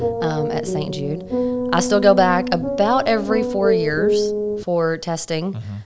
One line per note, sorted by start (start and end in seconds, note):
0.00 0.65 A#3
0.65 1.30 F#3
1.30 2.61 B3
2.61 3.27 C#4
3.28 3.60 B3
3.60 3.93 A3
3.96 4.62 G#3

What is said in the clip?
um, at St. Jude. I still go back about every four years for testing, mm-hmm.